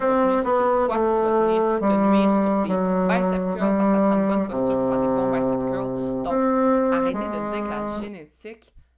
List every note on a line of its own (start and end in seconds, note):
0.00 0.44 C4
0.44 0.88 B3
0.91 1.80 A3
1.80 2.67 G3
2.67 3.57 F#3
3.59 4.49 G3
4.50 6.27 C3
6.27 7.12 C4
7.12 8.02 G#3